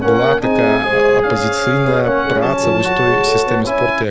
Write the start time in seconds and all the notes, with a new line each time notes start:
0.00 A#3 C#4 A#4 F#5
0.41 C4 D#4 G#4 G#5
0.82 G#3 G#4 C5
1.22 C#4 C#5 F5
1.86 B3
2.04 A#3 C#4 F#5
2.24 G#3
2.41 F#3 A5
2.63 F3
2.83 F#3 F#4
3.05 G#3
3.25 A3
3.46 B3
3.65 C#4 E4 G#5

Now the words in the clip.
была такая апозіцыйная праца вось той сістэме спорта